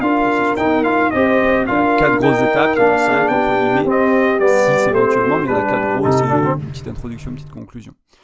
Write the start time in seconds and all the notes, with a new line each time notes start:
0.00 D4 F4 A#4 F5
0.56 D#4 G5
0.83 F4 F5
1.10 C4 G4 C5 D#5
1.66 D4 F4 A#4 F5
2.19 D#4 G5
2.75 A#3 D4 F5
3.05 G#4
3.28 B3 G4 G5
3.84 C4 D#5
4.39 G3 B3 D5
4.90 A3 C4 C5
5.20 F#4
5.46 G3 D4 G4 B4
6.03 C3 D#4 A4
6.28 D3 D4 F#4
6.44 C4